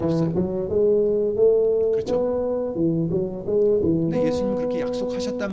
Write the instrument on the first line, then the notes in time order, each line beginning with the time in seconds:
tuba
0.00 E3
0.34 F#3
0.69 G#3
1.36 A3
2.07 B3
2.75 E3
3.10 F#3
3.46 G#3
3.82 E3
4.12 B3